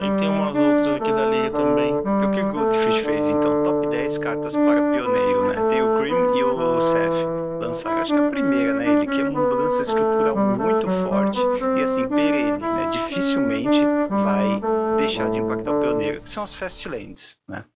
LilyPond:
\new Staff \with { instrumentName = "bassoon" } { \time 4/4 \tempo 4 = 119 g4 d'4 a4 d4 | g4 a4 d2~ | d4 d'4 b4 a4 | b4 e2~ e8 e'8 |
d'8 cis'4 d'8 cis'8 b4 a8~ | a8 g8 a8 fis8 g8 b8 c'4 | d'4 e'4 cis'4 d'4 | g4 a4 a,4 d4 | }